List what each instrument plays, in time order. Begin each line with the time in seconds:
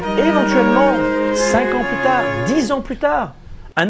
0.00 cello G3 D#4, oboe A#4, violin D#5
0.49 violin C#5
0.92 cello G#3, violin C5
1.37 cello F4, oboe G#4
1.55 cello F#4
1.79 cello C#3 F4, violin C#5